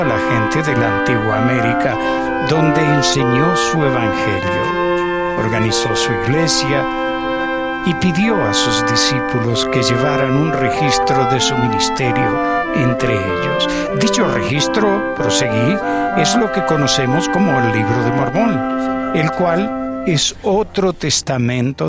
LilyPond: <<
  \new Staff \with { instrumentName = "flute" } { \time 4/4 \tempo 4 = 95 c''4 d''4 e''8 f''8 g''4 | f''4 g''2 a''4~ | a''4 g''2.~ | g''2. e''4~ |
e''8 f''8 g''4 a''4 g''8 f''8 | e''4 d''2 c''4 | d''4 f''4 e''4 g''4~ | g''8 f''8 e''2. | }
  \new Staff \with { instrumentName = "oboe" } { \time 4/4 g'2. c''8 b'8 | a'4 d''4 c''2~ | c''8. e''16 d''4 c''2~ | c''4 d''2 c''4~ |
c''4 d''8 e''8 f''8 e''8 d''4~ | d''8 c''4. b'4 g'4~ | g'1~ | g'1 | }
  \new Staff \with { instrumentName = "clarinet" } { \time 4/4 e'4 d'4 c'8 d'8 e'4 | f'2 e'4 f'4~ | f'2 e'2~ | e'4 d'2 g'4~ |
g'2 c'4 d'4 | e'8 g'8 a'8 d'8 g'8 f'8 e'4 | d'8 c'8 d'8 b8 c'4 d'8 c'8 | d'4 c'2. | }
  \new Staff \with { instrumentName = "bassoon" } { \time 4/4 c'4 b4 c'4 c4 | d'8 c'8 ais4 c'4 f4~ | f4 ais4 c'2~ | c'4 b2 c'4~ |
c'4 b4 a4 b4 | c'4 f4 g4 c4 | b8 a8 b8 g8 c'4 b4~ | b4 c'2. | }
>>